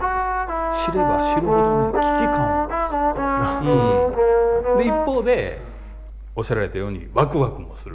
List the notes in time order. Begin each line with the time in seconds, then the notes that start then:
0.00 F#4
0.47 E4
0.94 D4
1.45 A3
1.95 D4
2.69 E4
2.90 D4
3.16 C#4
3.64 B3
4.13 A#3
4.62 B3
4.85 D#4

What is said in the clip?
伝える、知れば知るほどね危機感を持つ。そうですね。うん。そうですか、はい。で一方で、おっしゃられたようにワクワクもする。